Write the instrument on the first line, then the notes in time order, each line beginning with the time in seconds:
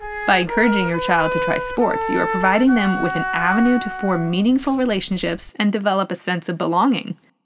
oboe
0.00 G#4
0.47 A#4
0.92 B4
1.79 A4
2.66 F#4